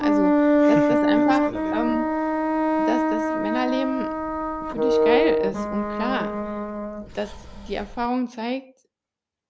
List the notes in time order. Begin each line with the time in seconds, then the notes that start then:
0.00 D4
1.52 D#4
4.75 D#3
5.52 G#3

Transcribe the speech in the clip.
Also, dass das einfach, ähm, dass das Männerleben für dich geil ist. Und klar, dass die Erfahrung zeigt,